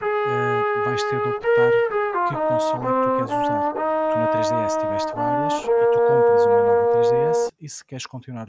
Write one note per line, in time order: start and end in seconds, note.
0.01 1.41 G#4
1.43 1.90 A#4
1.90 2.13 G#4
2.13 2.34 F4
2.34 2.80 D#4
2.83 3.28 C4
3.28 3.75 D4
3.76 5.15 D#4
5.15 5.62 D4
5.63 7.49 A#3